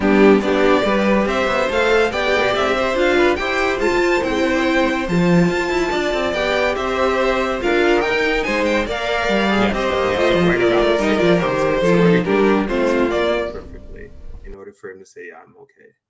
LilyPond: <<
  \new Staff \with { instrumentName = "violin" } { \time 4/4 \tempo 4 = 142 g'4 d''2 e''4 | f''4 g''4 e''4 f''4 | g''4 a''4 g''2 | a''2. g''4 |
e''2 f''4 g''4 | gis''8 g''8 f''2 dis''4~ | dis''4 d''4 dis''8 d''8 c''4~ | c''4 ais'4 c''4 d''4 | }
  \new Staff \with { instrumentName = "violin" } { \time 4/4 d'4 g'4 b'4 c''4~ | c''4 d''4. c''4 b'8 | c''1~ | c''2 d''2 |
c''2 ais'2 | c''4 d''2 c''4~ | c''4 ais'2. | a'4 g'4 f'2 | }
  \new Staff \with { instrumentName = "viola" } { \time 4/4 b4 d'4 g'2 | a'4 g'2 f'4 | g'4 f'4 e'2 | f'2. g'4~ |
g'2 f'4 dis'4~ | dis'4 ais'4. gis'8 g'4 | f'2 dis'8 f'8 g'4 | f'8 dis'8 d'4 c'4 ais4 | }
  \new Staff \with { instrumentName = "cello" } { \time 4/4 g4 b4 g4 c'8 b8 | a4 b4 c'4 d'4 | e'4 f'4 c'2 | f4 f'8 e'8 d'8 c'8 b4 |
c'2 d'4 dis'4 | gis4 ais4 g4 c'8 ais8 | a8 f8 ais8 a8 g8 f8 dis4 | f4 g4 a4 ais4 | }
>>